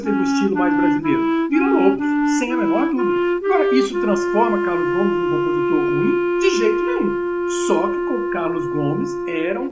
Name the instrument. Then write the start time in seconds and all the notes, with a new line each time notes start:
clarinet
0.00 C#4
0.52 D4
1.00 E4
1.49 C#4
1.96 D4
2.45 E4
2.94 F4
3.40 G4
3.90 F4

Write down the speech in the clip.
teve um estilo mais brasileiro? Vila Lobos, sem a menor dúvida. Agora, isso transforma Carlos Gomes num compositor ruim? De jeito nenhum. Só que Carlos Gomes era um